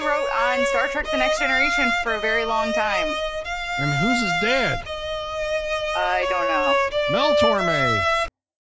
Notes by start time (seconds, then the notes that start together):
0.00 C#5
1.04 D#5
1.36 F5
2.06 D#5
3.44 F5
4.85 D#5
6.21 C#5
6.91 D5
7.58 E5